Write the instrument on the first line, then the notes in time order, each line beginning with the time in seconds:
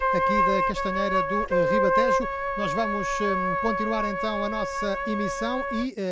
flute
0.00 C5
0.74 C#5
1.50 C5
2.20 C#5